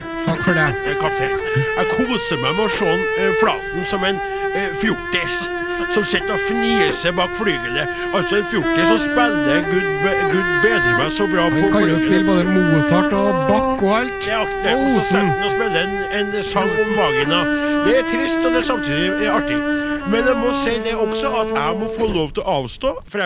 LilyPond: \new Staff \with { instrumentName = "cello" } { \time 4/4 \tempo 4 = 87 e'8 f'8 g'4 a'4 ais'4 | a'4 g'2 f'4~ | f'4 g'4 f'2~ | f'8 e'8 d'4 g'4 f'4 |
dis'2 d'4 c'4 | g'1 | a'4 d'4 e'4 d'4~ | d'4 cis'4 a2 | }